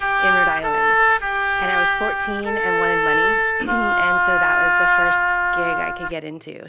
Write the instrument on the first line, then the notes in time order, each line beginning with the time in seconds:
oboe
0.00 G4
0.62 A4
1.20 G4
2.44 A4
3.66 F4